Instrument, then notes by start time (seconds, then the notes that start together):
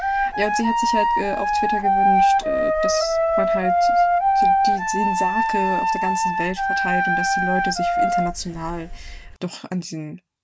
flute
0.00 G5
0.32 G#5
0.62 A#5
1.22 G#5
1.82 G5
2.42 D#5
3.00 E5
3.61 F5
4.19 G5
4.77 A5
6.56 G5
7.74 F5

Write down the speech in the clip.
Ja, und sie hat sich halt äh, auf Twitter gewünscht, äh, dass man halt die, die, den Sake auf der ganzen Welt verteilt und dass die Leute sich international doch an diesen